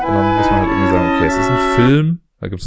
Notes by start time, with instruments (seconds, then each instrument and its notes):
0.00 bassoon E4, clarinet E4, oboe B4, flute G#5
0.35 bassoon D#4
0.61 bassoon C#4, oboe C#5, flute A5
0.94 oboe D#5
1.27 clarinet F#4, oboe E5